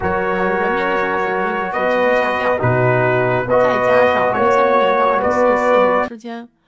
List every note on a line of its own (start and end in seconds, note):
0.00 1.72 F#3
0.00 2.57 F#4
0.00 1.73 A#4
0.00 1.72 C#5
1.72 2.59 B3
1.72 2.58 B4
1.72 2.59 D#5
2.57 3.46 B2
2.57 3.44 D#4
2.57 3.45 F#4
2.57 3.49 B4
3.46 4.33 B3
3.46 6.08 F#4
3.46 4.34 B4
3.46 4.33 D#5
4.33 5.23 A#3
4.33 5.20 C#5
4.33 5.19 C#5
5.19 6.08 B3
5.19 6.06 B4
5.19 6.08 D5